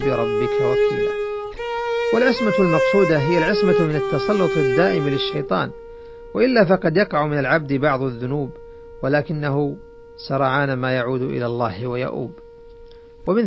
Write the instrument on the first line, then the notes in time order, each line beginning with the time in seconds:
violin
0.00 G#4
1.57 A#4
2.35 C5
3.15 A#4
3.51 G#4
3.92 G4
5.46 A#4